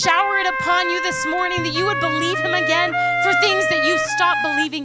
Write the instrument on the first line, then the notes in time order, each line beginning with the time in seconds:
trumpet
0.02 C5
1.74 C#5
2.32 D#5
2.91 F5
3.48 D#5
4.07 G#5